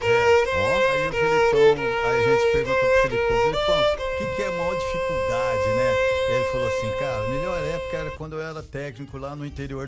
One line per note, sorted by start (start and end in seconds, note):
0.01 0.45 A#4
0.45 1.11 C5
1.11 1.53 A#4
1.53 1.75 A4
1.76 2.64 A#4
2.65 3.09 C5
3.10 3.53 A#4
3.53 3.97 D5
3.97 8.17 C5